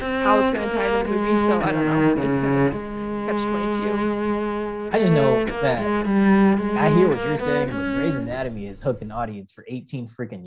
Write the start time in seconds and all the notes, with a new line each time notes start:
0.00 C4
0.56 A#3
1.05 G#3
1.63 D#3
2.16 C#3
2.71 G#3
4.92 A3
5.49 A#3
5.78 G#3
6.05 G3
6.57 G#3
7.12 A#3
7.39 B3
7.71 C#4